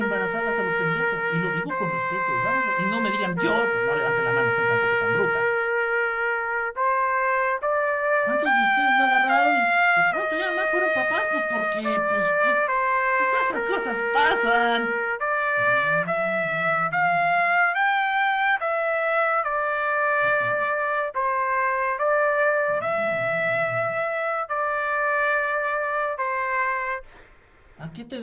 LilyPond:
\new Staff \with { instrumentName = "trumpet" } { \time 4/4 \tempo 4 = 71 ais'2 c''2 | ais'1 | c''4 d''4 g''4 f''4 | dis''2 d''4 c''4 |
ais'2 d''4 e''4 | f''4 g''4 e''4 d''4~ | d''4 c''4 d''4 e''4~ | e''4 d''2 c''4 | }